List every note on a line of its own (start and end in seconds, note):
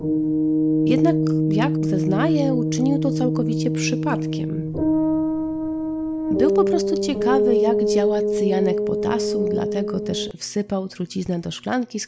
0.00 4.74 D#3
4.77 6.34 D#4
6.34 7.13 G3
7.13 10.29 G#3